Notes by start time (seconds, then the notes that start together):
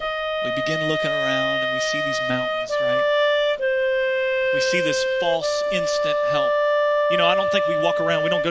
0.00 D#5
2.69 D5
3.59 C5
5.40 D5